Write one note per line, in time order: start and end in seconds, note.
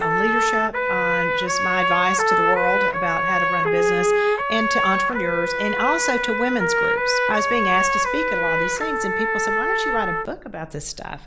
0.00 0.73 A4
0.73 1.46 B4
1.46 2.19 C#5
2.19 2.55 A4
2.55 2.92 B4
2.92 3.65 C#5
3.65 4.37 G#4
4.37 5.10 C#5
5.14 6.60 B4
6.60 6.96 A#4
6.96 7.32 B4
7.32 8.04 C#5
8.04 8.77 B4
8.79 10.25 A4